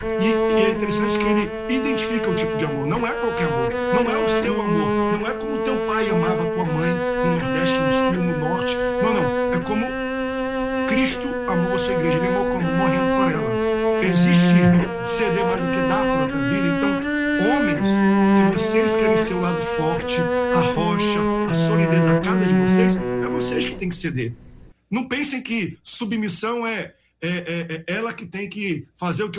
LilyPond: \new Staff \with { instrumentName = "cello" } { \time 4/4 \tempo 4 = 81 a4 gis4 a2 | ais4 b8 a8 gis4 a4~ | a4 b4 c'4 b4~ | b4 c'2 b4~ |
b4 c'4 a4 f4 | ais4 c'4 cis'4 d'4 | g4 a4 ais4 b4 | gis4 e4 fis4 b,4 | }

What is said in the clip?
e, e, é interessante que ele identifica o tipo de amor. Não é qualquer amor. Não é o seu amor. Não é como teu pai amava tua mãe no Nordeste, no Sul, no Norte. Não, não. É como Cristo amou a sua igreja. Ele amou como? Morrendo por ela. Existe ceder mais do que dar a própria vida. Então, homens, se vocês querem ser o lado forte, a rocha, a solidez da casa de vocês, é vocês que têm que ceder. Não pensem que submissão é é, é, é, ela que tem que fazer o que